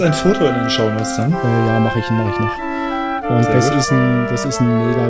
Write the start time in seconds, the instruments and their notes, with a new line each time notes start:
0.00 bassoon C4, clarinet C4, oboe G4, flute E5
0.96 flute F5
1.29 bassoon E4, clarinet G4, oboe C5, flute G5
1.89 clarinet F4, bassoon F4, flute A5
2.24 oboe D5
2.57 bassoon C#4, clarinet E4, oboe E5
2.89 flute G5
3.20 bassoon D4, clarinet A4, oboe D5, flute F5
3.84 bassoon G3, clarinet A#4, flute E5
4.47 bassoon A3, clarinet A4, oboe C#5
4.81 clarinet G4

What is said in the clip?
ein Foto in den Shownotes dann? Äh, ja, mache ich, mach ich noch. Und das ist, ein, das ist ein mega